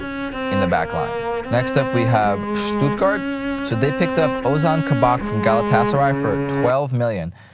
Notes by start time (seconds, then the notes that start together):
0.00 C#4
0.32 C4
0.71 A#3
1.44 C4
2.23 G#3
2.98 C#4
3.71 C4
4.43 C#4
5.20 G#3
5.95 C#3